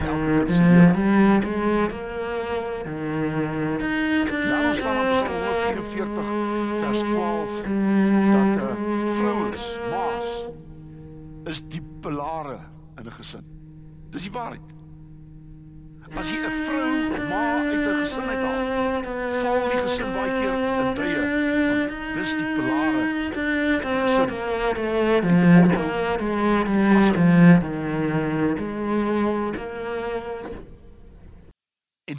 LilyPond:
\new Staff \with { instrumentName = "cello" } { \time 4/4 \tempo 4 = 63 dis8 f8 g8 gis8 ais4 dis4 | dis'8 d'8 c'8 ais8 gis2 | g4 gis4 ais4 dis4~ | dis1~ |
dis4 dis'4 d'4 c'4 | b4 c'4 d'4 dis'4~ | dis'8 d'8 c'8 ais8 a8 f8 ais8 gis8 | g8 f8 dis4 gis4 ais4 | }